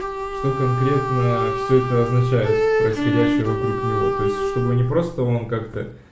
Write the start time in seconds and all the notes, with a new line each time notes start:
0.00 G4
2.44 A4
2.95 D4
3.45 G4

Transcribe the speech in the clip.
что конкретно все это означает, происходящее вокруг него. То есть, чтобы не просто он как-то